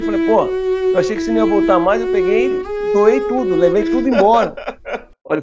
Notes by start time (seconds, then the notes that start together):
0.00 E4
0.38 F#4
1.14 E4
1.89 F#4
2.64 G#4
3.38 F#4
3.76 E4